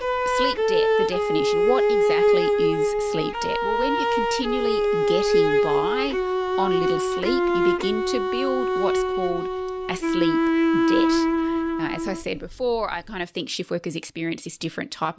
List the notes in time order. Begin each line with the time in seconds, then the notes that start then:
0.00 B4
0.56 A4
1.11 G#4
3.33 A#4
4.42 G#4
6.12 F#4
7.24 F4
7.81 F#4
10.00 E4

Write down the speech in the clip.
Sleep debt, the definition. What exactly is sleep debt? Well, when you're continually getting by on little sleep, you begin to build what's called a sleep debt. Uh, as I said before, I kind of think shift workers experience this different type